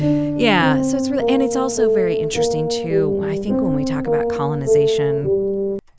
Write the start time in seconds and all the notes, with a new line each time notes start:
0.00 D4
0.60 C4
1.19 A#3
1.75 A3
2.34 A#3
2.89 G3
3.49 C4
4.05 A#3
4.65 A3
5.23 G3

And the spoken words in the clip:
yeah so it's really and it's also very interesting too i think when we talk about colonization